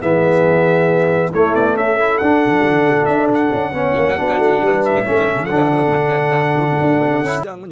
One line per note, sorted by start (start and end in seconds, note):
0.00 1.32 E3
0.00 1.32 B3
0.00 1.31 G#4
0.00 1.32 E5
1.31 1.54 A3
1.31 1.99 A3
1.31 1.74 E4
1.31 1.54 C#5
1.54 1.75 B3
1.54 1.76 D5
1.75 2.19 C#4
1.75 3.72 A4
1.75 2.18 E5
1.99 2.21 E4
2.18 2.62 D4
2.18 3.73 D4
2.18 3.05 F#5
2.62 3.06 D3
3.05 3.51 D4
3.05 3.27 E5
3.34 4.84 F#5
3.51 3.73 C#4
3.73 3.95 B3
3.73 4.16 C#4
3.73 4.18 C#5
3.96 4.18 A#3
4.16 4.38 B3
4.16 5.04 D4
4.16 4.62 F#4
4.38 4.60 A3
4.61 5.05 G3
4.61 5.07 B4
4.84 5.45 E5
5.05 5.50 A3
5.05 5.48 C#4
5.05 7.44 A4
5.45 6.81 D3
5.45 7.25 D4
5.45 7.42 F#5
6.81 7.22 D4
7.22 7.44 C#4
7.22 7.44 E4